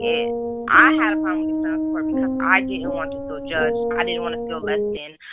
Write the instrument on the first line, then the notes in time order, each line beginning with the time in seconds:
tuba
0.00 A#3
0.73 D#4
2.12 C4
2.84 C#4
3.57 A#3
4.61 G#3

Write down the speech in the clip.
It. I had a problem with external support because I didn't want to feel judged. I didn't want to feel less than.